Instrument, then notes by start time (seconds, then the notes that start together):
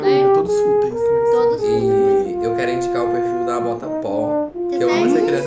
horn
0.02 G4
0.45 G#4
0.91 A#4
1.59 G#4
1.80 G4
2.24 F4
3.82 D#4
4.07 D4
4.54 F4